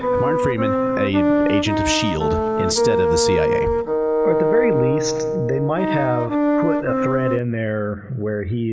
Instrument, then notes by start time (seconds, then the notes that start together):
bassoon
0.00 B3
0.56 C4
1.11 D4
1.65 D#4
2.18 A3
2.74 A#3
3.85 D#3
5.75 D#4
6.28 D4
6.85 C4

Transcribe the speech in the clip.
Martin Freeman, a agent of Shield instead of the CIA or at the very least, they might have put a thread in there where he